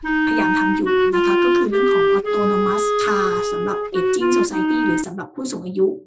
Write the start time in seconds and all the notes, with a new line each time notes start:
0.03 D#4
0.83 F#4
1.11 F4
1.69 G4
2.22 G#4
3.92 F#4
4.19 F4
4.49 D#4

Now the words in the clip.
พยายามทำอยู่นะคะ ก็คือเรื่องของ autonomous car สำหรับ aging society หรือสำหรับผู้สูงอายุ